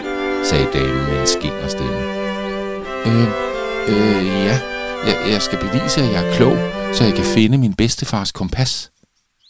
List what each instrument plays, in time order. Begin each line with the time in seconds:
0.00 cello B3, viola D4, violin G4 F5
0.70 cello C4, viola E4, violin E5
1.05 viola F4, violin A4
1.39 cello G3, viola G4, violin B4 D5
2.84 cello C4, violin C5 E5
3.19 cello B3
3.51 cello A3, violin F5
3.88 cello G3, violin B4
4.24 cello A3, violin C5 G5
4.58 cello B3, violin D5
4.95 violin F5
5.31 cello C4, violin E5
5.65 viola A4, violin C5
5.82 viola A#4
6.00 cello F3, viola A4, violin D5
6.70 cello G3, viola G4, violin B4
7.07 viola F4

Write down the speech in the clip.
sagde damen med en skinger stemme. Øh, øh, ja, jeg, jeg skal bevise, at jeg er klog, så jeg kan finde min bedstefars kompas.